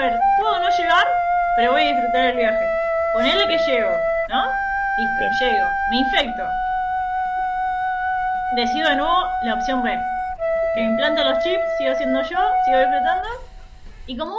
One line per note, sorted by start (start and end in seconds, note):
0.00 0.19 F5
0.19 0.43 G5
0.44 2.34 F5
2.34 4.27 E5
4.30 6.24 G5
6.25 10.36 F#5
10.38 12.29 E5
12.29 13.26 F#5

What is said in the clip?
ver, puedo no llegar, pero voy a disfrutar el viaje. Ponerle que llego, ¿no? Listo, Bien. llego. Me infecto. Decido de nuevo la opción B. Que me Bien. implanta los chips, sigo siendo yo, sigo disfrutando. Y como